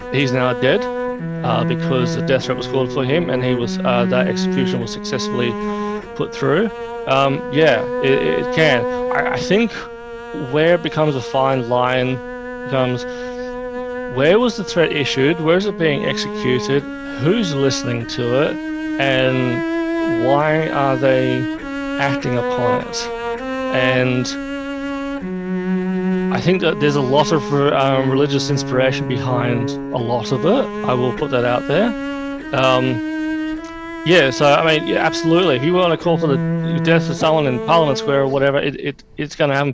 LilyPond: \new Staff \with { instrumentName = "cello" } { \time 4/4 \tempo 4 = 50 b4 e4 b,4 fis4 | gis4 ais4 b2 | ais2 b2 | ais4 gis4 cis'4 dis'4 |
e'4 dis'4 cis'8 b8 ais8 c'8 | cis'4 fis4 gis4 cis4~ | cis4 gis4 cis'4 dis'4 | e'2 e4 a4 | }